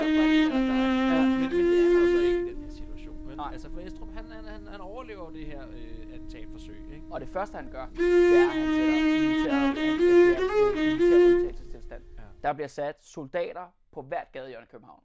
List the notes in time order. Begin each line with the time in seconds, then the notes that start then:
0.00 D#4
0.50 C4
1.50 F4
2.50 D#4
7.99 F4
8.48 D#4
9.48 C#4
9.75 D#4
9.98 F4
10.38 F#4
10.49 G#4
10.74 D#4
10.98 F4